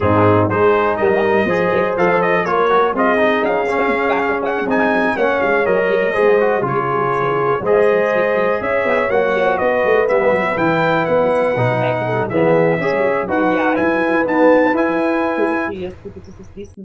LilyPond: <<
  \new Staff \with { instrumentName = "trumpet" } { \time 4/4 \tempo 4 = 122 gis'4 c''4 dis''2 | f''8 dis''8 cis''4 dis''4 f''4~ | f''4 fis''8 gis''4 fis''8 f''8 dis''8~ | dis''4. cis''2 dis''8~ |
dis''4. e''4 fis''4 dis''8~ | dis''8 e''4 g''4 fis''4.~ | fis''4 e''2 fis''4 | gis''4 a''4 gis''2 | }
  \new Staff \with { instrumentName = "horn" } { \time 4/4 dis'4 gis'4 ais'4 c''4~ | c''4 ais'4 gis'2~ | gis'2~ gis'8 cis''4.~ | cis''8 c''4 gis'2 c''8~ |
c''4. cis''2 b'8~ | b'1~ | b'8 a'8 gis'4 cis''4 b'4~ | b'1 | }
  \new Staff \with { instrumentName = "trombone" } { \time 4/4 c'4 dis'2 gis'4 | a'4 f'8 fis'8 f'8 dis'4 cis'8~ | cis'4. dis'4 cis'4 ais'8~ | ais'8 gis'8 fis'8 f'2 gis'8~ |
gis'2~ gis'8 fis'4.~ | fis'8 b4 e'2 dis'8~ | dis'4 b4 gis'4 fis'4 | e'4 b4 e'2 | }
  \new Staff \with { instrumentName = "tuba" } { \time 4/4 gis,4 gis4 g4 f8 fis8 | f4 ais4 c'4 cis'4~ | cis'4. c'4 ais8 gis8 fis8~ | fis8 gis4 cis2 gis8~ |
gis4. cis'8 b8 ais4 b8 | a8 g8 fis8 e4 b4 b,8~ | b,4 e4 cis'4 dis'4 | e'4 dis'4 e'2 | }
>>